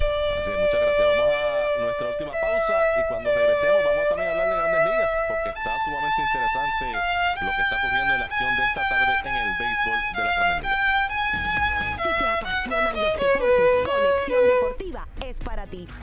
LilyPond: \new Staff \with { instrumentName = "violin" } { \time 4/4 \tempo 4 = 130 d''1~ | d''4 e''2 d''4~ | d''4 e''2. | a''2. f''4 |
g''2 gis''4 g''4 | gis''2 f''4 g''4 | gis''2 e''4 fis''8 e''8 | dis''8 cis''8 b'4 cis''4 b'4 | }